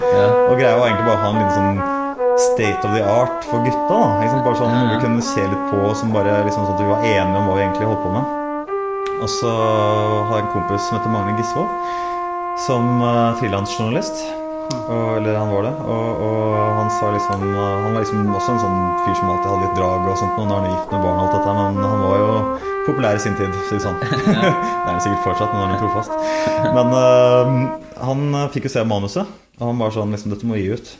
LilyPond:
\new Staff \with { instrumentName = "trombone" } { \time 4/4 \tempo 4 = 69 b4 e'8 d'8 cis'8 b8 fis'8 e'8 | d'2 cis'4 d'4~ | d'2 g'4 f'4~ | f'1 |
dis'2. f'4 | g'4 f'2~ f'8 dis'8 | d'4 c'4 g'2 | f'2 dis'2 | }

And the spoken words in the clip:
Ja. Og greia var egentlig bare å ha en liten sånn state of the art for gutta. da liksom. Bare sånn Ja, ja. vi kunne se litt på, som bare liksom sånn at vi var enige om hva vi egentlig holdt på med. Og så har jeg en kompis som heter Magne Gisvold, som uh, frilansjournalist. Og, eller han var det. Og, og han sa liksom uh, Han var liksom også en sånn fyr som alltid hadde litt drag og sånt. Nå er han gift med barn og alt dette, men han var jo populær i sin tid, sier det sånn. det er han sikkert fortsatt, men han er trofast. Men uh, han fikk jo se manuset, og han var sånn liksom Dette må gi ut.